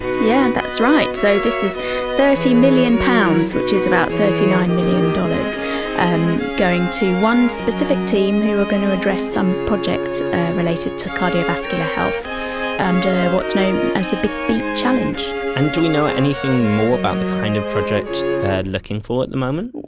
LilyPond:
<<
  \new Staff \with { instrumentName = "violin" } { \time 4/4 \tempo 4 = 103 b'4 dis''4 e''4 dis''4 | cis''2 b'4 cis''4 | dis''2. f''4~ | f''4 dis''2. |
cis''2. f''4 | g''4 gis''4 f''4 dis''4 | gis''2 f''2 | fis''8 f''8 dis''2 cis''4 | }
  \new Staff \with { instrumentName = "violin" } { \time 4/4 fis'4 b'4 cis''4 b'4~ | b'4 ais'4 fis'4 gis'4 | g'4 gis'2. | ais'2 gis'2~ |
gis'2. cis''4~ | cis''4 dis''4 cis''8 c''8 ais'4 | dis''8 cis''8 c''4 gis'4 cis''4~ | cis''2 c''4 gis'4 | }
  \new Staff \with { instrumentName = "viola" } { \time 4/4 dis'4 fis'2. | gis'4 fis'8 e'8 dis'4 e'4 | ais4 c'8 cis'8 dis'8 c'8 cis'4~ | cis'2. c'4 |
f'2. gis'4 | ais'4 gis'2 fis'8 f'8 | dis'2 cis'4 gis'4 | ais'2 gis'8. fis'16 f'4 | }
  \new Staff \with { instrumentName = "cello" } { \time 4/4 b,4 b4 ais4 b4 | e4 fis4 b,4 e4 | dis4 gis8 ais8 c'8 gis8 cis'8 c'8 | ais8 gis8 fis4 gis2 |
cis2. cis'4 | c'8 ais8 c'4 cis'4 dis'8 cis'8 | c'8 ais8 gis4 cis'4. c'8 | ais8 gis8 fis4 gis4 cis4 | }
>>